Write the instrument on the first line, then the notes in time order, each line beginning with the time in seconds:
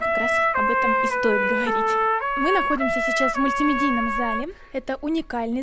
trumpet
0.00 E5
0.54 C5
1.10 B4
1.66 A4
2.20 C#5
2.79 E5
3.34 C#5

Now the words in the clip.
как раз об этом и стоит говорить. Мы находимся сейчас в мультимедийном зале. Это уникальный